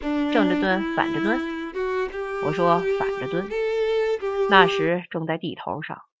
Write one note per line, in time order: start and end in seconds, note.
0.02 0.69 D4
0.69 1.74 E4
1.74 2.09 F#4
2.12 3.49 G4
3.49 4.19 A4
4.20 4.89 G4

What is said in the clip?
正着蹲，反着蹲？我说反着蹲。那时正在地头上，